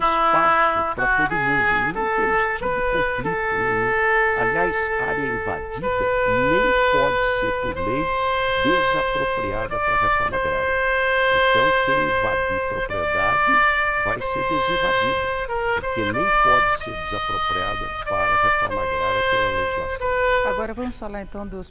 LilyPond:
\new Staff \with { instrumentName = "oboe" } { \time 4/4 \tempo 4 = 93 e'4. fis'8 gis'4 a'4 | b'4 a'2.~ | a'4 b'2. | c''2. d''4 |
c''1 | d''2 c''2 | ais'8 c''8 d''4 dis''2 | d''4 c''2 b'4 | }